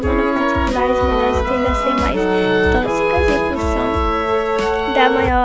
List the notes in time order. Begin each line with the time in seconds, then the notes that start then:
0.00 C#4 E4 G#4 C#5
0.38 A#4
0.71 B3 F#4 B4 D#5
1.09 A3
1.42 G#3 B3 E5
1.79 C#4
2.11 F#3 D#4 A4 F#5
2.81 E3 E4 G#4 G#5
3.53 A3 C#5 E5
4.27 A4
4.60 F#5
4.95 A#3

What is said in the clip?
nanoparticulares menores tendem a ser mais tóxicas em função da maior